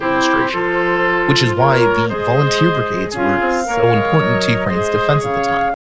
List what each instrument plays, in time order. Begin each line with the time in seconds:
0.00 bassoon C4, clarinet E4, oboe G4, flute C5
0.52 bassoon F3, clarinet F4, oboe A4
1.57 bassoon A#3, oboe A#4, flute C#5
2.08 bassoon G#3, clarinet G#4, oboe C5, flute D#5
3.10 bassoon C#4, clarinet F4, oboe G#4, flute F5
3.40 bassoon C4
3.64 bassoon A#3, clarinet A#4, oboe C#5
3.92 bassoon G#3
4.18 bassoon F#3, flute D#5
4.68 bassoon G#3, clarinet G#4, oboe C5
5.19 bassoon C#3, oboe C#5, flute F5